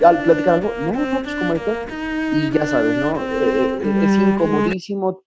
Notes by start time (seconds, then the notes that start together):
0.00 D4
0.62 A#3
0.94 C4
1.24 D4
1.56 A#3
1.89 D#4
2.51 D4
3.15 C4
3.83 G3
4.39 G#3